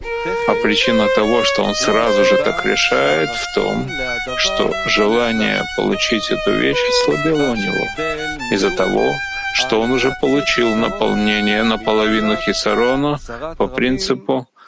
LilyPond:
\new Staff \with { instrumentName = "violin" } { \time 4/4 \tempo 4 = 147 ais'2 c''4 cis''4 | dis''4 c''4 f''2~ | f''4. fis''4 dis''4 e''8~ | e''8 fis''2 dis''4.~ |
dis''8 b'4 e''8 fis''8 g''4 e''8 | fis''8 a''8 g''8 fis''8 g''2 | fis''4 e''2 fis''4~ | fis''4 e''2 fis''4 | }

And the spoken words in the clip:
А причина того, что он сразу же так решает, в том, что желание получить эту вещь ослабело у него. Из-за того, что он уже получил наполнение наполовину хисарона. По принципу